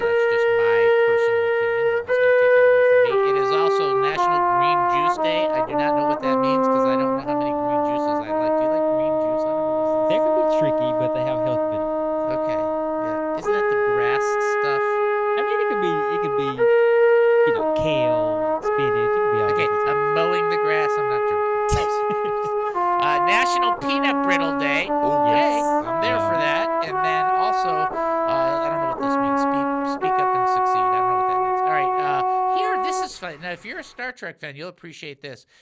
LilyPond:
\new Staff \with { instrumentName = "trombone" } { \time 4/4 \tempo 4 = 58 ais'2 b'4 g'4 | f'4 dis'8 d'8 c'4 d'4 | dis'1~ | dis'4 gis'2. |
ais'4 dis'4 gis'2~ | gis'2 f'4 cis'4 | d'4 e'4 fis'4 e'4 | cis'4 fis'2. | }